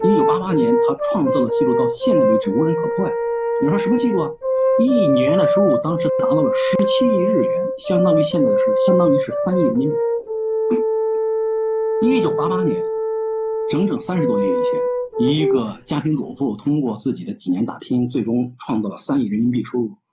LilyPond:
\new Staff \with { instrumentName = "horn" } { \time 4/4 \tempo 4 = 123 a'4 ais'4 d''8 c''8 ais'4 | c''4 ais'2.~ | ais'4 c''4 d''2 | c''1 |
d''4 c''2 d''8 c''8 | ais'4 a'2.~ | a'1~ | a'4 b'2 a'8 g'8 | }